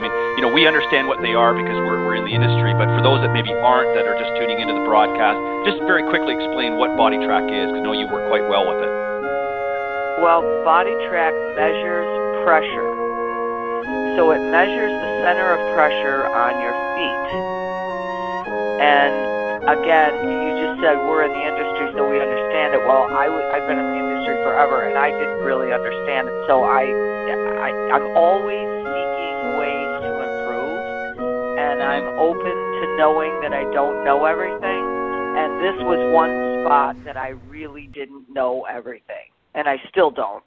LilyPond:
<<
  \new Staff \with { instrumentName = "trumpet" } { \time 4/4 \tempo 4 = 52 d''4 c''4 ais'4 f''4~ | f''4 fis''2. | f''4 dis''2 cis''4 | gis''2. ais''4 |
gis''4 fis''4 f''4 dis''4 | f''2 dis''2~ | dis''4 f''4 fis''4 dis''4 | cis''4 b'4 cis''4 dis''4 | }
  \new Staff \with { instrumentName = "horn" } { \time 4/4 ais'4 a'4 f'4 d''4 | ais'2 gis'4 c''4 | cis''2 c''4 ais'4 | gis'4 c''4 cis''2 |
c''4 ais'4 gis'8 ais'8 c''4 | cis''2. c''4~ | c''4 cis''2 b'4 | ais'4 gis'4 fis'2 | }
  \new Staff \with { instrumentName = "trombone" } { \time 4/4 f'4. c'8 d'4 ais'4 | f'4 dis'2 gis'4~ | gis'4 ais'4 gis'4 f'4 | dis'2 f'4 fis'8 f'8 |
dis'4 cis'8 dis'8 f'8 fis'8 gis'4~ | gis'4 ais'2 gis'4~ | gis'2 fis'2~ | fis'8. e'16 dis'4 cis'4 b4 | }
  \new Staff \with { instrumentName = "tuba" } { \time 4/4 ais4 f4 ais,4 ais4 | d'4 dis'4 c'4 gis4 | cis'4 ais4 gis4 ais4 | c'4 gis4 cis'4 fis4 |
gis4 ais8 c'8 cis'4 gis4 | cis'8 c'8 ais8 gis8 fis4 gis4~ | gis4 cis'8 b8 ais4 b4 | fis4 gis4 ais4 b4 | }
>>